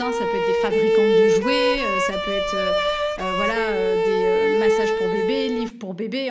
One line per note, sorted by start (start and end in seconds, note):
0.00 0.70 A#4
0.70 1.41 A4
1.41 1.77 B4
1.77 2.11 C#5
2.11 3.18 D5
3.19 3.53 C#5
3.53 5.68 A4